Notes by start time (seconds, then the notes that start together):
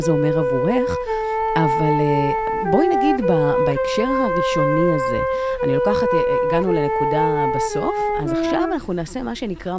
0.00 B4
1.06 A4
2.64 G4
3.21 B4
3.75 C5
5.58 B4
6.66 A4
7.69 G#4
8.23 E4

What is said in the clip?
זה אומר עבורך. אבל אה, בואי נגיד בהקשר הראשוני הזה, אני לוקחת, אה, הגענו לנקודה בסוף, אז עכשיו אנחנו נעשה מה שנקרא